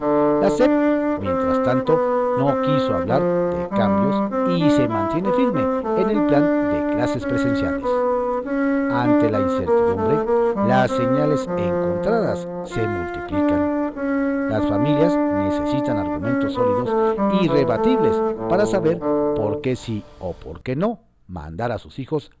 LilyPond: \new Staff \with { instrumentName = "bassoon" } { \time 4/4 \tempo 4 = 98 d4 d'4 c'4 b4 | c'4 f4 g4 c'8 d'8 | e'8 b8 c'8 a8 d'4.~ d'16 cis'16~ | cis'8. b4 cis'4 d'8 c'8 ais16~ |
ais16 a8 ais8 g8 c'4 f4~ f16~ | f8. f'4 d'4 cis'4 d'16~ | d'2~ d'8 cis'8 b8 a8 | g8 e8 a4 a,4 d4 | }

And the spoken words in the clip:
La SEP Mientras tanto, no quiso hablar de cambios y se mantiene firme en el plan de clases presenciales. Ante la incertidumbre, las señales encontradas se multiplican. Las familias necesitan argumentos sólidos y rebatibles para saber por qué sí o por qué no mandar a sus hijos